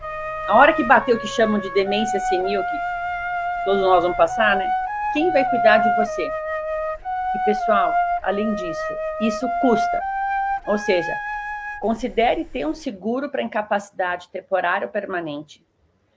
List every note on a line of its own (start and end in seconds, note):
0.00 0.91 D#5
0.91 1.82 C#5
1.84 2.42 F#5
2.42 4.24 F5
4.26 4.86 F#5
4.86 5.17 G#5
5.18 5.47 F#5
5.47 6.05 F5
6.05 6.96 D#5
7.02 7.59 F#5
7.59 8.20 F5
8.21 9.40 D#5
9.40 9.99 F5
9.99 10.60 G5
10.63 11.85 G#5